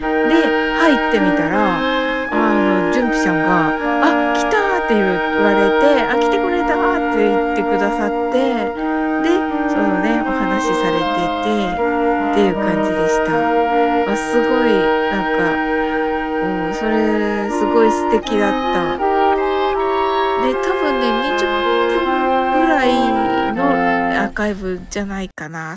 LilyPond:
<<
  \new Staff \with { instrumentName = "flute" } { \time 4/4 \tempo 4 = 79 g''2 gis''2 | g''4 gis''4 g''2 | f''2.~ f''8 g''8~ | g''2~ g''8 f''4.~ |
f''8 dis''4 f''4 g''4.~ | g''2~ g''8 gis''8 ais''4 | gis''4 g''8 gis''8 ais''4 gis''4~ | gis''4 g''2 f''4 | }
  \new Staff \with { instrumentName = "oboe" } { \time 4/4 ais'2 c''4 ais'4~ | ais'1~ | ais'1~ | ais'4. c''2 ais'8~ |
ais'1~ | ais'1 | dis''4 ais'8 c''8 cis''4 c''4~ | c''2~ c''8 ais'8 a'4 | }
  \new Staff \with { instrumentName = "clarinet" } { \time 4/4 dis'2. f'4 | dis'4 ais4 dis'2 | d'2.~ d'8 dis'8~ | dis'2.~ dis'8 d'8~ |
d'8 dis'4. d'8 dis'4.~ | dis'2. f'4 | dis'8 f'8 g'2. | f'2 e'4 c'4 | }
  \new Staff \with { instrumentName = "bassoon" } { \time 4/4 dis4 dis'8 d'8 c'4 d'4 | dis'4 d'4 dis'4 dis4 | ais2.~ ais8 dis'8~ | dis'8 d'4 c'8 ais8 gis4 ais8 |
gis8 g8 dis8 ais4 dis4.~ | dis2 dis'4 d'4 | c'4 dis'4 e'4 f'4 | gis8 ais8 c'4 c4 f4 | }
>>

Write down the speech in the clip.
で、入ってみたら、あの、純ぴちゃんが、あ、来たって言われて、あ、来てくれたって言ってくださって、で、そのね、お話しされてて、っていう感じでした。あ、すごい、なんか、うん、それ、すごい素敵だった。ね、多分ね、20 分ぐらいのアーカイブじゃないかな。